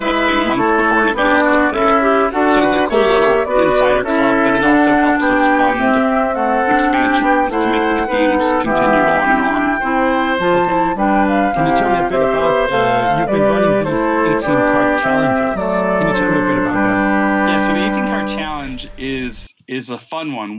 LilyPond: <<
  \new Staff \with { instrumentName = "flute" } { \time 4/4 \tempo 4 = 104 e''4 cis''4 d''4 e''4 | fis''4 e''4 d''4 e''4 | fis''4 g''4 e''4 fis''4 | g''4 fis''2 e''4 |
g''2 a''4 g''8 f''8~ | f''4 e''4 f''4 d''4 | c''4 d''4 e''4 d''4 | c''4 b'2. | }
  \new Staff \with { instrumentName = "oboe" } { \time 4/4 b'4 a'4 g'8 fis'8 e'4 | a'8 b'8 cis''4 b'4 a'4~ | a'4 g'2 a'4 | g'4 c''4 b'8 a'8 g'4~ |
g'4 c''2 b'4 | g'4 c''2 b'4 | a'4 g'2 a'4~ | a'4 g'2. | }
  \new Staff \with { instrumentName = "clarinet" } { \time 4/4 e'2 d'4 a'8 g'8 | fis'4 g'4 fis'4 e'4 | d'2 c'4 a8 d'8~ | d'4 e'4 dis'4 b4 |
c'8 d'8 e'4 f'8 e'8 d'4 | e'8 f'8 g'4 a'4 g'4 | e'4 d'4 c'4 a4 | d'1 | }
  \new Staff \with { instrumentName = "bassoon" } { \time 4/4 gis4 a4 b4 cis'4 | d'4 ais4 b4 cis'4 | d'4 b4 c'2~ | c'8 b8 a4 b4 e4 |
e'4 c'4 f4 g4 | c4 c'8 b8 a4 g4 | a4 b4 c'4 fis4~ | fis4 g2. | }
>>